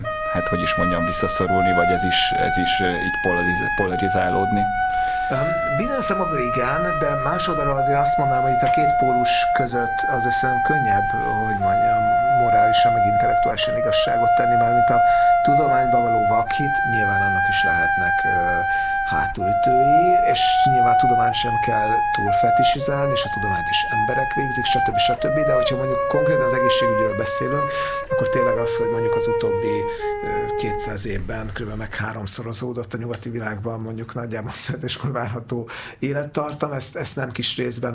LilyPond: \new Staff \with { instrumentName = "flute" } { \time 4/4 \tempo 4 = 62 dis''4. f''8 fis''4 gis''4 | fis''4. e''8 dis''2 | f''2 g''2 | f''2 dis''8 f''4.~ |
f''4 g''2. | f''4 fis''4 gis''4 f''8 cis''8 | gis''4. g''16 f''16 dis''8 cis''8 c''4 | cis''4 c''8 ais'4. gis'4 | }